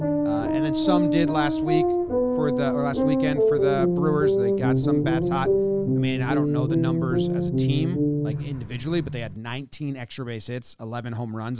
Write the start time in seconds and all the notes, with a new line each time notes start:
0.00 D4
0.44 D#4
0.84 D4
1.27 D#4
1.66 F4
2.09 B3
2.96 C4
3.35 A3
3.57 G3
3.77 F3
4.19 G3
4.61 C3
4.82 D3
5.03 E3
5.20 F3
5.44 G3
5.85 C3
6.27 D3
6.67 E3
7.10 F3
7.51 C3
7.92 D3